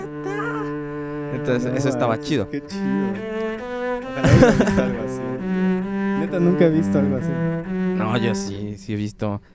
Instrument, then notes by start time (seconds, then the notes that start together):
cello
0.00 D3
2.70 G3
3.16 A3
3.59 B3
4.02 C4
4.49 G3
4.96 C3
5.39 F#3
5.82 G3
6.27 D3
6.72 G2
7.19 E3
7.64 F#3
8.08 G3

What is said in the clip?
está. Entonces, eso estaba chido. Qué chido. Ojalá hubiera visto algo así en mi vida. Neta, nunca he visto algo así. No, yo sí, sí he visto.